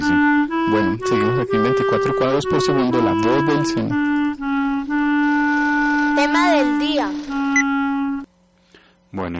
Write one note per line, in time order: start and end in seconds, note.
0.00 0.47 D4
0.47 0.96 E4
0.99 1.46 F#4
1.46 2.41 G4
2.41 2.87 F#4
2.87 3.84 E4
3.87 4.35 D4
4.37 4.85 C#4
4.85 7.25 D4
7.25 8.22 C#4